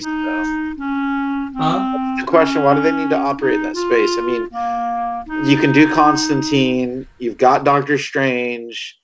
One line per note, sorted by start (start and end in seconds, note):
0.00 0.75 D#4
0.76 1.51 C#4
1.52 2.27 C4
2.28 3.38 C#4
3.38 3.73 D#4
3.73 4.48 F4
4.50 5.25 A#3
5.26 6.76 D#4